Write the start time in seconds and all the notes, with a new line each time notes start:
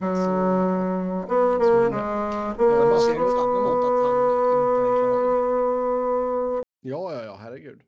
0.00 F#3
1.28 B3
1.58 A#3
1.90 G#3
2.58 A#3
3.15 B3